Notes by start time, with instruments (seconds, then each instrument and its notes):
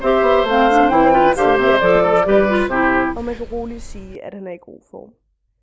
0.00 bassoon C4, clarinet G4, oboe C5, flute E5
0.21 bassoon B3
0.43 bassoon A3, clarinet C4
0.49 flute F5
0.70 clarinet D4
0.89 bassoon E3, clarinet E4, flute G5
1.12 clarinet F4, oboe B4
1.35 bassoon D3, clarinet G4, oboe C5, flute F5
1.56 bassoon C3, flute E5
1.79 bassoon F3, clarinet A4, flute D5
2.03 oboe A4
2.25 bassoon G3, clarinet G4, oboe B4
2.48 clarinet F4
2.67 bassoon C3, clarinet E4, oboe G4, flute C5